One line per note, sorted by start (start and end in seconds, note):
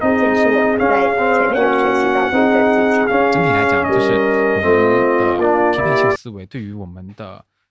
0.00 0.78 C4
0.00 0.77 D#4
0.00 1.55 G#4
0.00 0.77 D#5
0.77 1.16 C#4
0.77 1.54 C#4
0.77 1.54 F5
1.17 1.56 C4
1.54 2.31 A#3
1.54 2.32 C#4
1.54 2.31 F#4
1.54 3.07 F#5
2.31 3.08 C4
2.31 3.09 D#4
2.31 3.85 G#4
3.07 4.61 C#4
3.07 3.87 C#4
3.07 3.83 F5
3.83 4.63 G3
3.83 4.63 A#4
3.83 5.37 D#5
4.61 5.37 A3
4.61 5.38 C4
4.61 5.79 F4
5.37 6.14 A#3
5.37 5.77 D4
5.37 6.16 D5
5.77 6.15 E4
5.77 6.16 G4